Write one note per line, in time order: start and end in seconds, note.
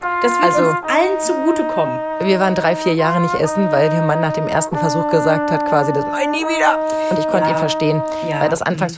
0.02 0.83 F4
0.83 2.97 D#4
2.97 3.40 F4
3.43 4.71 D#4
4.73 6.41 D4
6.41 8.56 D#4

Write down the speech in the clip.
Das wird also, uns allen zugutekommen. Wir waren drei, vier Jahre nicht essen, weil der Mann nach dem ersten Versuch gesagt hat, quasi, das nein, nie wieder. Und ich konnte ja. ihn verstehen, ja. weil das anfangs mhm.